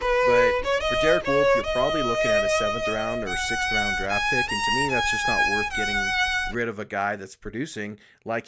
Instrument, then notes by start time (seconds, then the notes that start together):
violin
0.01 B4
0.64 C#5
0.80 D#5
1.24 C#5
1.63 D#5
3.26 F#5
4.09 G#5
4.48 A#5
4.89 G#5
5.70 F#5